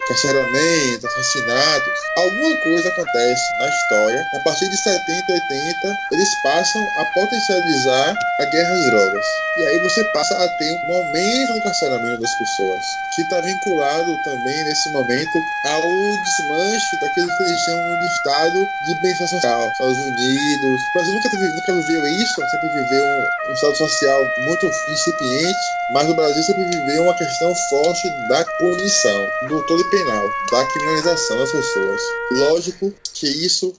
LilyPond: \new Staff \with { instrumentName = "trumpet" } { \time 4/4 \tempo 4 = 59 c''4 d''4 dis''4 f''4 | g''2 gis''4 g''4 | f''4 dis''4 f''2 | g''2. gis''4 |
g''4 f''4 g''2 | gis''4 fis''4 f''4 dis''4~ | dis''4 f''2. | dis''4 cis''4 c''8 ais'4. | }